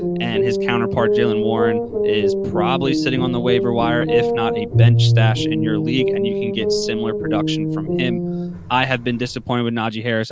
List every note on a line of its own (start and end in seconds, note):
0.00 0.31 F3
0.33 0.96 G3
0.96 1.56 G#3
1.56 1.87 A#3
1.93 2.19 G#3
2.19 2.51 G3
2.52 2.83 F3
2.83 3.14 D#3
3.16 3.46 F3
3.46 3.77 G3
3.79 4.07 D#3
4.07 4.69 A#3
4.73 5.35 A#2
5.35 5.96 D#3
5.96 6.59 G3
6.60 7.20 G#3
7.20 7.82 D#3
7.88 8.50 F3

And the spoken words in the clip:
And his counterpart, Jaylen Warren, is probably sitting on the waiver wire, if not a bench stash in your league. And you can get similar production from him. I have been disappointed with Najee Harris.